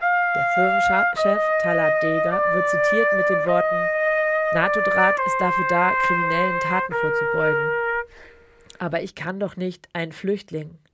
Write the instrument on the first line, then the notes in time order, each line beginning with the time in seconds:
trumpet
0.00 F5
1.16 D#5
2.31 D5
3.47 D#5
4.62 D5
5.18 C5
6.91 A#4